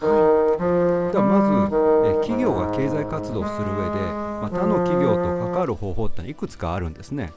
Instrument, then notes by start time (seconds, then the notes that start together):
bassoon
0.01 D#3
0.58 F3
1.13 G3
1.69 D#3
2.26 G#2
3.40 G#3
4.50 F3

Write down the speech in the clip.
はい、ではまずえ企業が経済活動する上で、まあ、他の企業と関わる方法っていくつかあるんですね。